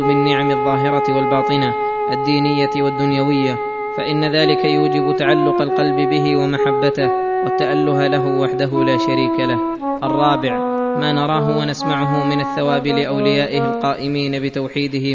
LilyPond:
\new Staff \with { instrumentName = "saxophone" } { \time 4/4 \tempo 4 = 138 gis'1~ | gis'1~ | gis'2 fis'2 | f'4 fis'2 gis'4 |
fis'1 | e'2~ e'8 cis'8 dis'4 | b2 a4 cis'4~ | cis'4 b8 ais8 gis4 ais4 | }